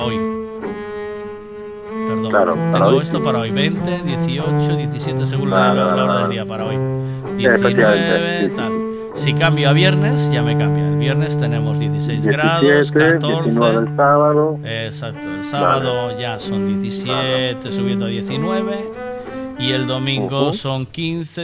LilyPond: \new Staff \with { instrumentName = "double bass" } { \time 4/4 \tempo 4 = 95 a4 gis2 a4 | e4 a8 g8 f8 e8 d4 | c8 g2 c4 g8~ | g4. a4 d4.~ |
d1~ | d1 | d'4 b4 g4 c'4 | g4 a4 b8 c'8 d'4 | }